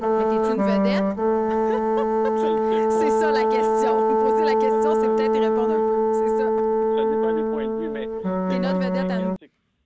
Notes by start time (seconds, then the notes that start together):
0.00 A3
0.56 G3
1.16 A3
8.22 F#3